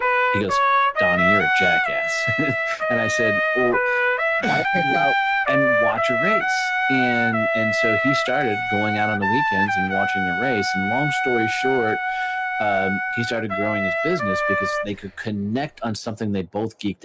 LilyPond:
\new Staff \with { instrumentName = "trumpet" } { \time 4/4 \tempo 4 = 129 b'4 cis''4 dis''8 e''8 fis''4 | e''2 dis''2 | b'4 e''8 fis''8 g''4.~ g''16 d''16~ | d''8. e''4 fis''2 e''16~ |
e''4.~ e''16 fis''2 a''16~ | a''8. g''8 fis''2~ fis''8.~ | fis''1~ | fis''4 e''4. d''4. | }